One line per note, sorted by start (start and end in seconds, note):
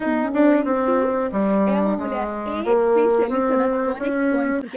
0.00 0.31 D#4
0.34 0.64 D4
0.64 1.30 C4
1.32 1.98 G3
1.98 2.64 G#3
2.64 3.29 A#3
3.29 3.95 C4
3.98 4.62 C#4